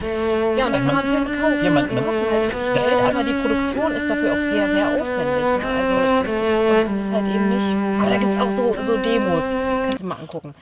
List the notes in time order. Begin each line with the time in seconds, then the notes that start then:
0.00 A3
0.63 C#4
1.26 D4
1.88 A3
2.52 B3
3.11 C#4
3.77 D4
4.98 B3
5.62 C4
6.25 A3
6.86 G3
8.76 C4